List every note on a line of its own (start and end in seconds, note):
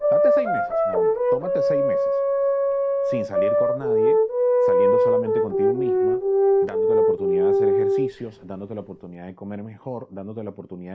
0.00 0.45 D5
0.45 0.69 F5
0.70 0.94 E5
0.94 1.15 A4
1.15 1.39 B4
1.41 3.32 C#5
3.32 3.80 D5
3.81 4.29 A4
4.29 5.25 B4
5.25 5.49 A4
5.50 5.74 G4
5.74 6.20 F#4
6.20 6.68 G4
6.70 7.17 A4
7.17 8.13 G4